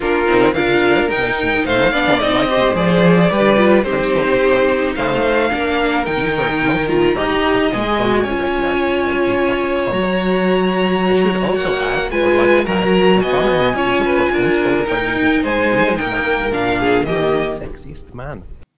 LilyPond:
<<
  \new Staff \with { instrumentName = "violin" } { \time 4/4 \tempo 4 = 109 ais'4 f''4 g''4 f''4 | dis''4 d''2 c''4~ | c''4 f''2 g''4~ | g''8 ais''4. gis''2~ |
gis''2 ais''2~ | ais''4 fis''4 gis''4 ais''4 | gis''2. g''4 | gis''4 g''4 f''4 dis''4 | }
  \new Staff \with { instrumentName = "violin" } { \time 4/4 f'4 ais'2 c''8 d''8~ | d''8 c''4. b'4 g'4~ | g'4 c''4 ais'2~ | ais'4 dis''2 cis''4~ |
cis''1~ | cis''2 b'4 ais'4 | dis''4 cis''8 b'8 ais'2 | c''4 ais'4. gis'8 g'4 | }
  \new Staff \with { instrumentName = "viola" } { \time 4/4 d'8 dis'8 f'4 dis'4. d'8 | dis'8 g'8 gis'4 g'8 f'8 dis'4~ | dis'2 d'4 dis'4~ | dis'8 f'8 g'4 gis'8 fis'8 f'4~ |
f'2 fis'2~ | fis'2 f'4 fis'4~ | fis'4 f'2 dis'4~ | dis'2 d'4 ais4 | }
  \new Staff \with { instrumentName = "cello" } { \time 4/4 ais8 c'8 d'4 dis'4 a8 b8 | c'4 f4 g4 c'4~ | c'4 a4 ais4 dis4~ | dis4 dis'4 gis4 cis'4~ |
cis'2 fis2~ | fis4 ais4 gis4 fis4 | b4 cis'4 d'4 dis'4 | gis4 ais4 ais,4 dis4 | }
>>